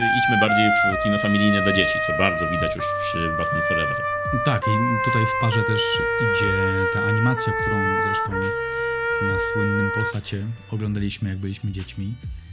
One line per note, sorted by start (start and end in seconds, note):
0.00 0.46 G5
0.47 0.92 F5
0.92 2.77 D#5
2.78 4.62 D5
4.62 5.51 C5
5.51 7.36 A#4
7.36 8.28 A4
8.32 10.16 A#4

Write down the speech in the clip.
Idźmy bardziej w kino familijne dla dzieci, co bardzo widać już przy Batman Forever. Tak, i tutaj w parze też idzie ta animacja, którą zresztą na słynnym Polsacie oglądaliśmy, jak byliśmy dziećmi.